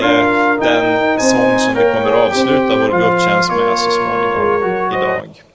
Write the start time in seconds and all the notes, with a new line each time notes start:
0.00 D4 F4 A#4 F5
0.57 D#4 G5
1.17 C4 C5 G#5
1.74 A#3 A#4 C#5 G5
2.03 G#4
2.30 C4 G4 C5
2.89 F3 F4 F5
3.49 A#3 A#4 C#5
4.36 G#3
4.61 F#3 F#4
4.91 C5 D#5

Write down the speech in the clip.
eh, den sång som vi kommer att avsluta vår gudstjänst med så småningom idag.